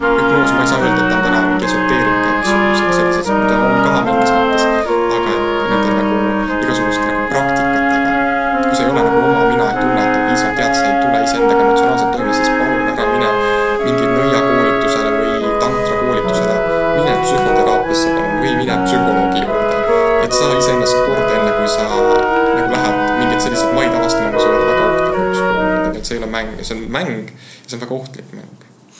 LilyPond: <<
  \new Staff \with { instrumentName = "flute" } { \time 4/4 \tempo 4 = 74 ais'2 c''4 d''4 | dis''4 f''8 dis''8 cis''2 | c''4 f''2 fis''4~ | fis''4 f''4 fis''4 gis''4~ |
gis''4 e''2 dis''4 | e''4 fis''4 gis''4 fis''4 | e''4 dis''4 e''4 fis''4~ | fis''4 e''4 dis''4 cis''8 dis''8 | }
  \new Staff \with { instrumentName = "oboe" } { \time 4/4 f'4 fis'4 gis'2 | ais'4 c''4 ais'2 | gis'2. ais'4 | gis'2 ais'4 gis'4 |
c''4 cis''2 b'4~ | b'2. ais'4 | b'8 cis''8 dis''8 b'4. ais'4 | b'4. ais'8 b'4 ais'4 | }
  \new Staff \with { instrumentName = "clarinet" } { \time 4/4 cis'4 dis'8 d'8 dis'4 f'4 | dis'8 cis'8 c'4 f'4 dis'4~ | dis'4 cis'2. | dis'4 cis'2 dis'4 |
gis'1~ | gis'4 fis'4 e'8 dis'8 cis'4 | gis'4 fis'4 gis'4 fis'8 e'8 | dis'4 e'4 fis'4. dis'8 | }
  \new Staff \with { instrumentName = "bassoon" } { \time 4/4 ais8 gis8 fis4. gis8 g8 f8 | g4 a4 ais8 gis8 g4 | gis4 cis4 cis'8 c'8 ais4 | c'4 cis'4 ais4 c'4 |
gis4 cis'2 gis4 | fis8 e4 dis8 e4 fis4 | gis8 ais8 b4 gis4 dis4 | gis4 cis4 dis8 e8 fis4 | }
>>